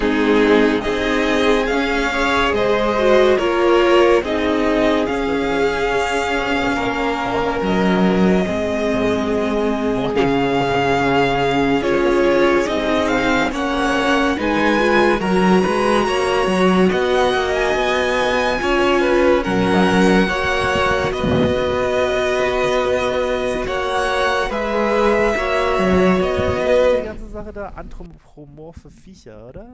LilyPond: <<
  \new Staff \with { instrumentName = "violin" } { \time 4/4 \tempo 4 = 71 gis'4 dis''4 f''4 dis''4 | cis''4 dis''4 f''2~ | f''4 dis''2. | f''2 cis''4 dis''8 f''8 |
fis''4 gis''4 ais''2 | fis''8. gis''2~ gis''16 fis''4~ | fis''4 dis''2. | fis''4 e''2 dis''4 | }
  \new Staff \with { instrumentName = "violin" } { \time 4/4 dis'4 gis'4. cis''8 c''4 | ais'4 gis'2. | ais'2 gis'2~ | gis'1 |
cis''4 b'4 ais'8 b'8 cis''4 | dis''2 cis''8 b'8 ais'4 | cis''4 b'2. | cis''4 b'4 cis''4. b'8 | }
  \new Staff \with { instrumentName = "viola" } { \time 4/4 c'4 dis'4 cis'8 gis'4 fis'8 | f'4 dis'4 cis'2~ | cis'2 c'2 | cis'2 f'4 dis'4 |
cis'4 dis'8 f'8 fis'2~ | fis'2 f'4 cis'4 | fis'1~ | fis'4 gis'4 fis'2 | }
  \new Staff \with { instrumentName = "cello" } { \time 4/4 gis4 c'4 cis'4 gis4 | ais4 c'4 cis'2 | ais4 fis4 gis2 | cis2 cis'4 c'4 |
ais4 gis4 fis8 gis8 ais8 fis8 | b8 ais8 b4 cis'4 fis4 | ais4 b2. | ais4 gis4 ais8 fis8 b4 | }
>>